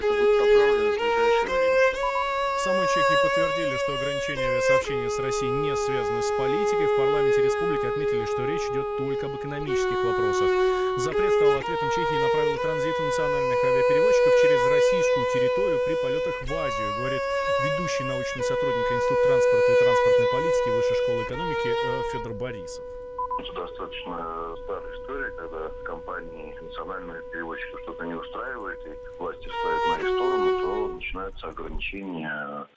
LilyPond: \new Staff \with { instrumentName = "violin" } { \time 4/4 \tempo 4 = 62 gis'4 ais'8 c''8 cis''2~ | cis''8 c''8 gis'2.~ | gis'2 fis'4. gis'8 | ais'4 b'2.~ |
b'4 cis''2 b'4~ | b'2 ais'4 b'4~ | b'1~ | b'2~ b'8 ais'8 fis'4 | }